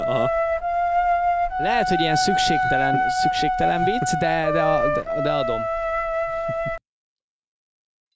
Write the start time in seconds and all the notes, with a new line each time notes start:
0.00 E5
0.60 F5
1.48 F#5
4.43 D5
5.05 E5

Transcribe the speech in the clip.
Aha. lehet, hogy ilyen szükségtelen, szükségtelen vicc, de, de, de, de adom.